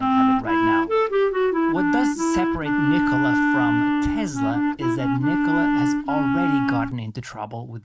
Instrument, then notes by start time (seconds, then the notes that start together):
clarinet
0.00 C4
0.44 E4
0.87 A4
1.09 G4
1.31 F#4
1.52 E4
1.74 D4
2.15 E4
2.62 D4
4.32 C#4
4.52 D4
4.79 E4
4.96 C#4
5.19 D4
6.03 C#4